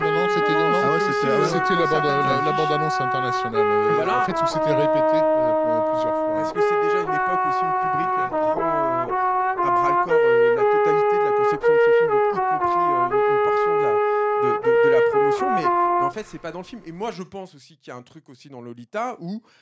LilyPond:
\new Staff \with { instrumentName = "trombone" } { \time 4/4 \tempo 4 = 119 gis'2. fis'4~ | fis'2. gis'4 | fis'8 e'8 dis'2.~ | dis'4 gis'4 fis'2~ |
fis'8 dis'8 e'4 fis'4 f'4 | ais'4 gis'2 ais'4 | gis'8 fis'8 f'4 gis'2~ | gis'4 ais'4 gis'8 fis'8 f'4 | }